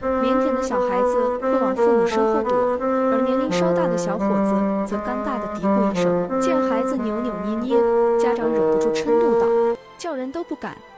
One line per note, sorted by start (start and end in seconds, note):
0.01 0.69 C4
0.69 1.39 B3
1.40 1.75 C4
1.76 2.09 A#3
2.09 2.43 A3
2.43 2.78 B3
2.78 3.48 C4
3.48 4.18 F3
4.18 4.87 G3
4.90 5.60 G#3
5.61 5.93 G3
5.93 6.28 F3
6.28 6.96 C4
6.96 7.66 G#3
7.69 8.38 A#3
8.39 9.05 D#3
9.05 9.75 A#3